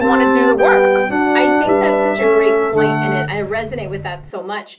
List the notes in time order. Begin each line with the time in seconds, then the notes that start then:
0.00 C4 G4 A5
0.55 G3 B3 G5
1.08 D4 F#4 F#5
1.63 G3 B4 E5
2.19 A3 C#4 A4
2.73 D3 A3 F#5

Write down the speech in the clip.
want to do the work. I think that's such a great point, and it, I resonate with that so much